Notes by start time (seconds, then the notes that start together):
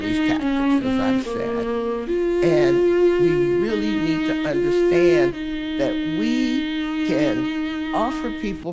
0.00 D#4
0.40 C#4
0.81 C4
1.25 A#3
2.07 F4
3.68 D#4
4.52 F4
5.32 D#4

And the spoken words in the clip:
these tactics, as I've said, and we really need to understand that we can offer people